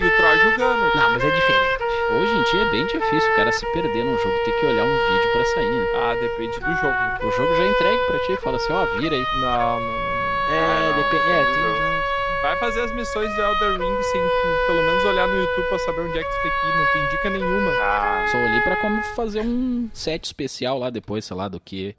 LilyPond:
\new Staff \with { instrumentName = "oboe" } { \time 4/4 \tempo 4 = 100 a'4 ais'4 c''4 ais'4~ | ais'4 a'4 ais'2~ | ais'2. fis'4 | b'2 ais'4 dis''4 |
cis''1~ | cis''2 dis''4 b'4~ | b'2. cis''4~ | cis''4 b'4 gis'2 | }